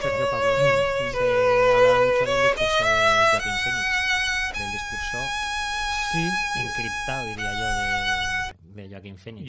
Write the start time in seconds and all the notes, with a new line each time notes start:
0.00 C#5
1.13 B4
2.25 C#5
2.56 D#5
2.84 E5
3.39 F#5
4.54 G#5
7.38 F#5